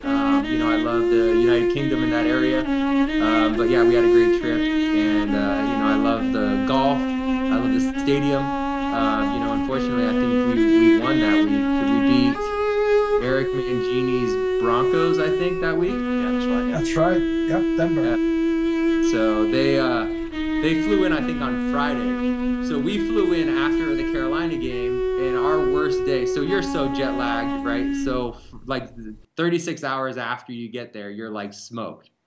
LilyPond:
\new Staff \with { instrumentName = "viola" } { \time 4/4 \tempo 4 = 68 cis'8 dis'8 f'4 dis'4 cis'8 dis'8 | f'4 dis'4 cis'4 c'4~ | c'4 cis'2 b4 | e'8 dis'8 cis'4 gis'4 fis'4~ |
fis'2 b4 e'4~ | e'2. dis'4 | b2 e'2 | fis'2 cis'2 | }